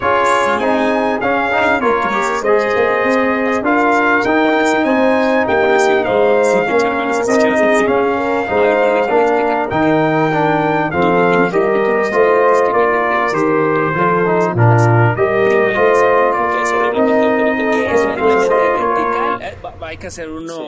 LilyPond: <<
  \new Staff \with { instrumentName = "trumpet" } { \time 4/4 \tempo 4 = 99 cis''4 gis''4 f''4 cis''4 | dis''2 f''4 g''4 | gis''4 g''4 f''2 | dis''4 f''2. |
g''2 f''4 dis''4~ | dis''4 d''4 c''2 | ais'4 dis''2 d''4 | dis''2 f''8 dis''8 cis''4 | }
  \new Staff \with { instrumentName = "horn" } { \time 4/4 gis'2. ais'4 | c''2 ais'2 | c''4 g'4 c''4 ais'4~ | ais'8 gis'4 ais'8 c''4 ais'4~ |
ais'2 a'4 ais'4 | c''4 ais'2 a'4 | f'4 ais'4 c''4 ais'4~ | ais'4 a'8 ais'8 c''4 ais'4 | }
  \new Staff \with { instrumentName = "trombone" } { \time 4/4 f'4 dis'4 cis'8 dis'8 f'8 g'8 | gis'2 f'4 dis'4~ | dis'2. cis'4 | dis'4 cis'4 dis'4 d'4 |
dis'4 d'4 c'4 g'4 | f'2 g'4 f'8 dis'8 | d'4 g'4 f'2 | dis'4. cis'8 c'8 f'4. | }
  \new Staff \with { instrumentName = "tuba" } { \time 4/4 cis'4 c'4 cis'4 ais4 | gis8 ais8 c'4 d'4 dis'4 | c'4 ais4 gis4 ais4 | c'4 cis'4 gis4 ais4 |
dis2 f4 g4 | a4 ais4 dis4 f4 | ais,4 g4 a4 ais4 | c'4. ais8 a4 ais4 | }
>>